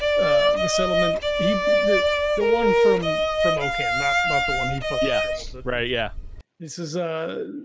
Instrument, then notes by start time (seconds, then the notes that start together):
violin
0.00 D5
0.56 D#5
1.22 D5
2.40 A#4
3.02 D#5
3.60 F5
4.81 D#5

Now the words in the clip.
Uh, the settlement he the the one from from Okan, not not the one he fucking Yeah, scribbled. Right? Yeah. This is, uh,